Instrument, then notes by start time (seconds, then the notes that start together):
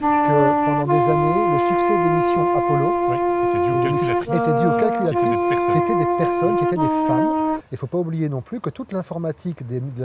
saxophone
0.00 D4
0.85 F4
4.24 A#3
5.09 F4
6.73 D#4